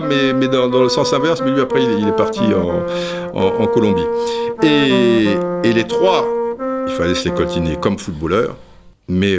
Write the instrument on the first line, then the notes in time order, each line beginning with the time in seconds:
bassoon
0.00 C4
0.68 B3
1.37 C4
1.68 A#3
2.00 A3
2.35 G3
2.66 F3
3.37 A#3
4.57 A3
4.88 G3
5.23 F3
5.88 A#3
6.57 C4
7.25 F3